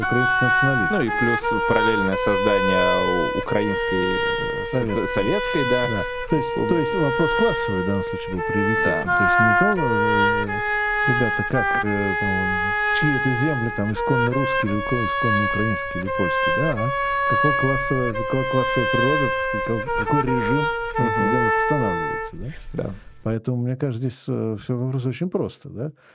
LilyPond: \new Staff \with { instrumentName = "oboe" } { \time 4/4 \tempo 4 = 86 fis'4. gis'8 ais'4 b'4~ | b'4 ais'2 b'4~ | b'4 ais'2. | a'4 f'4 ais'4 gis'4~ |
gis'8 g'8 gis'2. | ais'8 c''8 cis''2 c''4 | cis''2 c''2~ | c''8 ais'16 a'16 ais'4 a'2 | }